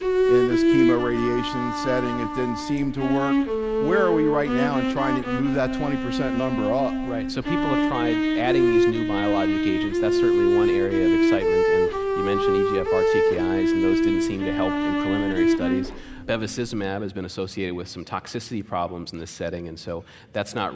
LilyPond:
\new Staff \with { instrumentName = "viola" } { \time 4/4 \tempo 4 = 121 fis'4 e'4 d'2~ | d'2 cis'4 a4~ | a4 b8 c'8 d'8 b8 c'4~ | c'2. d'4 |
dis'4 f'4 dis'2 | f'2 e'4 a'4 | g'2 a'4 e'4~ | e'4 d'2 e'8 c'8 | }